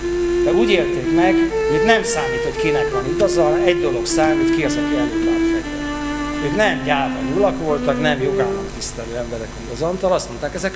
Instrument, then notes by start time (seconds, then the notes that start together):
viola
0.00 F4
1.03 E4
1.50 A4
2.03 A#4
2.55 A4
2.91 G4
3.05 F4
4.10 E4
4.60 D4
5.10 E4
5.63 D4
6.60 C4
7.68 B3
8.18 G3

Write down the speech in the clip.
De úgy élték meg, itt nem számít, hogy kinek van igaza, egy dolog számít, ki az, aki előbb áll fegyver. Ők nem gyáva nyulak voltak, nem jogállam tisztelő emberek, mint az Antal, azt mondták, ezek